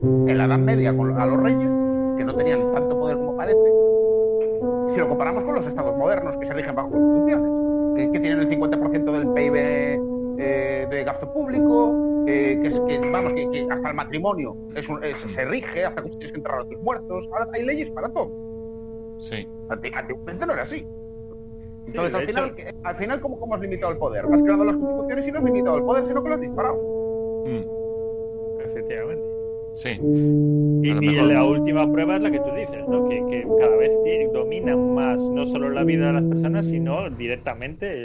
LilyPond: \new Staff \with { instrumentName = "tuba" } { \time 4/4 \tempo 4 = 52 c4 c'4 b4 a4 | b4 cis'4 d'2 | b4 cis'4 d'4 b4 | a1~ |
a1~ | a4 d'8 cis'8 b4 a4~ | a2 d4 d'4 | cis'8 b8 a4 b4 e4 | }